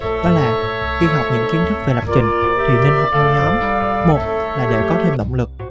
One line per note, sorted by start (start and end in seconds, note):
0.00 2.05 A3
0.00 2.07 A4
0.00 2.05 C#5
0.00 2.06 E5
2.05 3.09 A#3
2.05 2.55 F4
2.05 2.58 D5
2.05 4.15 D5
2.55 3.07 G4
2.55 3.09 E5
3.11 3.36 A3
3.11 4.64 A4
3.11 4.12 F5
3.36 3.59 F3
3.59 4.11 G3
4.12 5.16 A3
4.12 5.17 C#5
4.12 5.16 E5
4.64 5.16 G4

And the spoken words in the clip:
đó là khi học những kiến thức về lập trình thì nên học theo nhóm. Một là để có thêm động lực,